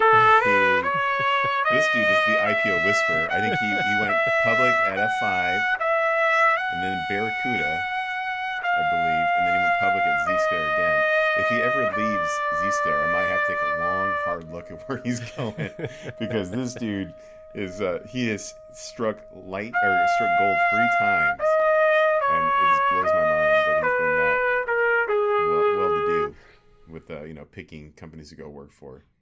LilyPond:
\new Staff \with { instrumentName = "trumpet" } { \time 4/4 \tempo 4 = 73 a'8 b'8 cis''4 dis''4 e''4 | fis''4 e''4 fis''4 e''4 | fis''2~ fis''8 f''4.~ | f''8 dis''2 d''4.~ |
d''4. dis''2~ dis''8~ | dis''1 | f''2 dis''4 cis''4 | dis''4 b'4 ais'8 gis'4. | }